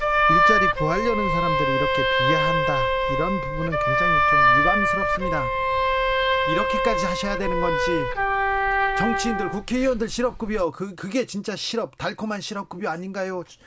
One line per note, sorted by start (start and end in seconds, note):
0.00 0.74 D5
0.75 3.70 C5
3.70 5.19 D5
5.20 7.41 C5
7.41 8.15 B4
8.15 9.63 G4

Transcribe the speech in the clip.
일자리 구하려는 사람들이 이렇게 비하한다. 이런 부분은 굉장히 좀 유감스럽습니다. 이렇게까지 하셔야 되는 건지, 정치인들, 국회의원들 실업급여, 그, 그게 진짜 실업, 달콤한 실업급여 아닌가요?